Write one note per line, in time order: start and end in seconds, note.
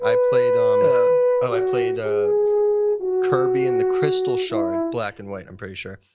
0.00 1.49 B4
1.49 1.99 F#4
2.04 3.00 G#4
3.00 4.50 F#4
4.50 5.00 E4